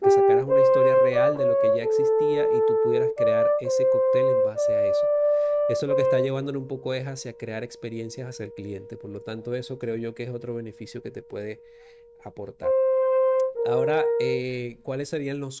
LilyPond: \new Staff \with { instrumentName = "horn" } { \time 4/4 \tempo 4 = 133 g'4 c''4. d''8 cis''4 | a'2. d''4 | c''2 d''2~ | d''4 c''4 ais'2~ |
ais'1~ | ais'1~ | ais'1 | c''2 ais'2 | }